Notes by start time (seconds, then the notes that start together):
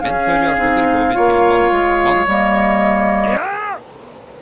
0.00 C#4 G#4 F5
0.57 C4 D#4
1.12 A#3 F4 C#5
1.71 G#3
2.26 G3 A#3 D#5